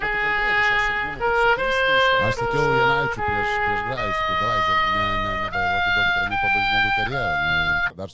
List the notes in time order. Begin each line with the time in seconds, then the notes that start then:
0.00 G#4
1.20 A#4
1.57 C5
2.36 A#4
3.17 G#4
3.96 D#5
5.51 F5
6.30 G5
7.11 F5